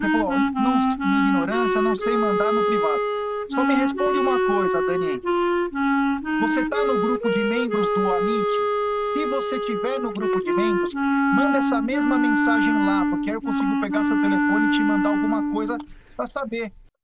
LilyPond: \new Staff \with { instrumentName = "clarinet" } { \time 4/4 \tempo 4 = 121 dis'8 cis'8 c'4 cis'4 fis'4 | gis'2. cis'4 | fis'2~ fis'8 f'4 cis'8~ | cis'8 dis'4 gis'4 ais'4 gis'8~ |
gis'1~ | gis'8 fis'8 f'4 cis'2 | d'2. cis'4 | d'1 | }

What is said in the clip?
você falou, não, minha ignorância, não sei mandar no privado. Só me responde uma coisa, Dani. Você está no grupo de membros do Amit? Se você tiver no grupo de membros, manda essa mesma mensagem lá, porque aí eu consigo pegar seu telefone e te mandar alguma coisa para saber.